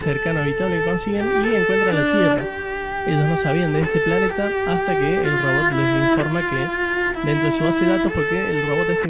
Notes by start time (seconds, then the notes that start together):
0.01 A4
1.20 G4
1.44 A4
1.90 D4
2.39 G4
3.84 A4
4.30 G4
5.24 F4
5.71 E4
6.21 F4
7.14 E4
8.08 A4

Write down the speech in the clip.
cercano habitable que consiguen y encuentran la Tierra. Ellos no sabían de este planeta hasta que el robot les informa que dentro de su base de datos, porque el robot este